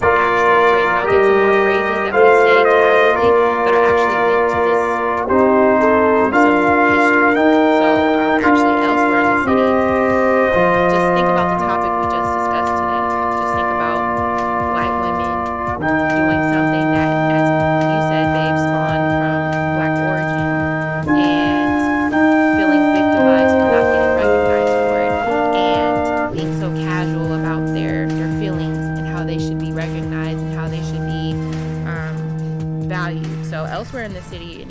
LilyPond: <<
  \new Staff \with { instrumentName = "trumpet" } { \time 4/4 \tempo 4 = 57 d''4 dis''4 f''8 dis''8 d''4~ | d''4 c''4 f''4 g''4 | f''4 dis''2 d''4~ | d''2. g''4~ |
g''1 | gis''4 g''2 f''4~ | f''4 g''2.~ | g''1 | }
  \new Staff \with { instrumentName = "horn" } { \time 4/4 ais'2 c''4 ais'4~ | ais'4 g'8 a'8 ais'2~ | ais'4 c''2 ais'4~ | ais'1~ |
ais'1~ | ais'2 c''2 | ais'1~ | ais'1 | }
  \new Staff \with { instrumentName = "trombone" } { \time 4/4 f'4 g'4 f'2~ | f'4 dis'4 f'4 dis'4 | f'4 g'4 f'2~ | f'2. dis'4~ |
dis'1 | f'4 dis'2. | d'4 dis'2.~ | dis'1 | }
  \new Staff \with { instrumentName = "tuba" } { \time 4/4 ais4 g4 a4 ais4~ | ais4 c'4 d'4 dis'4 | d'4 c'4 f4 ais4~ | ais2. dis4~ |
dis1 | d'4 dis'8 d'8 c'8 ais8 gis4 | ais4 dis2.~ | dis1 | }
>>